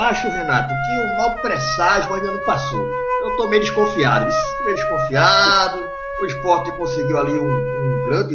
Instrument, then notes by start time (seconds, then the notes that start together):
flute
0.00 F#5
0.67 F5
1.35 D#5
2.04 C#5
2.73 B4
3.41 C#5
4.12 D#5
4.43 C#5
4.75 D#5
5.12 E5
5.46 C#5
6.79 B4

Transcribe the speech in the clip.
acho, Renato, que o mau presságio ainda não passou. Eu estou meio desconfiado, meio desconfiado. O esporte conseguiu ali um, um grande,